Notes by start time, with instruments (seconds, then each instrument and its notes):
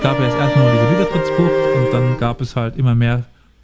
0.00 cello A#3, viola D4, violin A#4 D5
1.09 cello D#3, viola G4, violin C5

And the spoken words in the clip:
gab ja erst erstmal nur diese Lüderitzbucht und dann gab es halt immer mehr